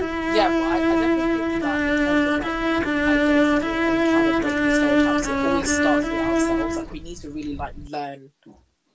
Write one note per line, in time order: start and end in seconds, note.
0.00 1.61 E4
1.61 2.41 D4
2.42 2.82 E4
2.84 3.61 D4
3.61 4.42 E4
4.43 5.23 D4
5.24 5.64 C#4
5.65 6.02 D4
6.02 6.83 E4